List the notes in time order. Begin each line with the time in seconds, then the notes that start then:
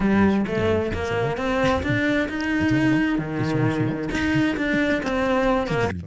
0.00 G3
0.47 A3
0.93 A#3
1.37 C4
1.82 D4
2.28 D#4
3.18 D#3
4.11 D#4
4.56 D4
5.02 C4
5.67 A#3